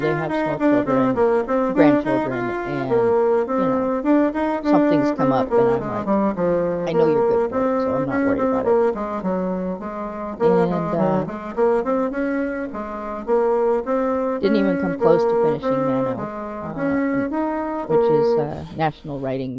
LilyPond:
\new Staff \with { instrumentName = "bassoon" } { \time 4/4 \tempo 4 = 104 f'8 dis'8 d'8 c'8 ais8 c'8 d'8 dis'8 | f'4 ais4 c'4 d'8 dis'8 | d'4 c'8 ais8 gis8 g8 f4 | ais4 c'4 cis'8 c'8 ais8 gis8 |
fis4 gis4 ais8 gis8 fis8 gis8 | ais8 c'8 cis'4 gis4 ais4 | c'4 cis'4 ais4 c'4 | gis4 cis'4 dis'4 ais4 | }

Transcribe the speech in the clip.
they have small children, grandchildren, and you know, something's come up, and I'm like, I know you're good for it, so I'm not worried about it. And uh, didn't even come close to finishing Nano, uh, which is uh, National Writing